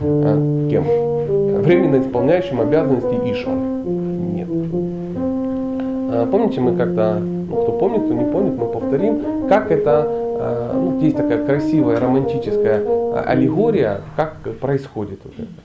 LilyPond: \new Staff \with { instrumentName = "tuba" } { \time 4/4 \tempo 4 = 140 d2 ais4 g4 | c'4 cis'4 d'8 c'8 b4 | c'4 f4. e8 f4 | c'2.~ c'8 f8~ |
f4. ais4 dis'8 d'8 c'8 | ais8 c'8 d'8 dis'8 c'8 gis8 ais4~ | ais4 c'4 d'4 dis'8 d'8 | c'8 ais8 gis4 ais4 dis4 | }